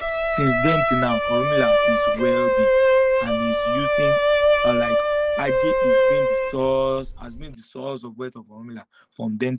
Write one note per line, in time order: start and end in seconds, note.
0.00 1.08 E5
1.08 2.17 D5
2.19 3.26 C5
3.26 5.44 D5
5.45 6.54 C5